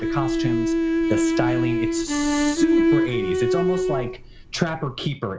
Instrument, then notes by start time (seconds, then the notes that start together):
viola
0.00 E4
2.07 D4
2.56 E4
3.10 F#4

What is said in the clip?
the costumes, the styling. It's super 80s. It's almost like Trapper Keeper